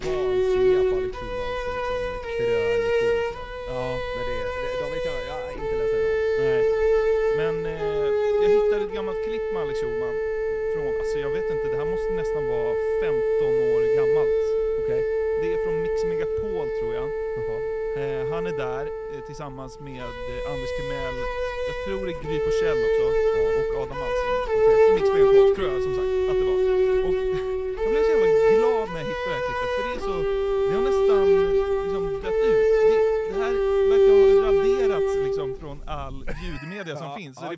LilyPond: \new Staff \with { instrumentName = "viola" } { \time 4/4 \tempo 4 = 54 fis'4 b'4 ais'4 b'4~ | b'4 a'2 gis'4 | a'1~ | a'1~ |
a'2 b'2 | a'4. b'8 a'8 g'8 fis'4~ | fis'4 a'4 b'4 g'4~ | g'4 a'4 g'2 | }